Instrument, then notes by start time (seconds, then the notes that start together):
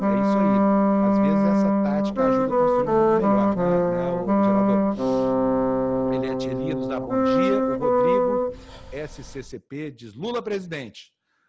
bassoon
0.00 G3
2.15 C4
2.48 B3
2.85 A3
3.20 G3
3.55 F3
4.25 G3
4.95 C3
7.08 C4
7.79 B3